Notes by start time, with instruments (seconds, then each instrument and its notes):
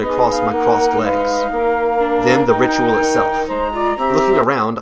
0.00 bassoon B3, viola D#4, saxophone G#4, flute D#5
0.30 flute F5
0.51 bassoon A#3, saxophone A#4, flute F#5
1.00 bassoon G#3, saxophone B4, flute F5
1.51 bassoon A#3, saxophone A#4
1.98 viola D4
2.47 viola D#4, bassoon D#4, flute G5
2.98 bassoon D#3
3.46 bassoon G#3, saxophone C5, flute A#5
3.73 viola F4, saxophone D5
3.96 bassoon C4, viola G4, saxophone E5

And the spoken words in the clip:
across my crossed legs. Then the ritual itself. Looking around,